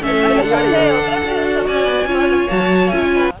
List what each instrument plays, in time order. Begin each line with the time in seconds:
0.00 cello A3, viola C#4, violin A4 E5
0.38 cello D3, viola D4, violin F#5
1.24 cello D4, viola F#4
1.66 cello C#4, violin D5 G#5
1.84 cello B3
2.05 cello C#4, viola F4, violin C#5
2.49 cello F#3, viola F#4, violin A5
2.89 cello C#4, viola F4, violin G#5
3.15 violin B4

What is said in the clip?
Me, Creo me la que llevaré yo. sorteo, creo que es un sorteo entre todos los que han estado acá.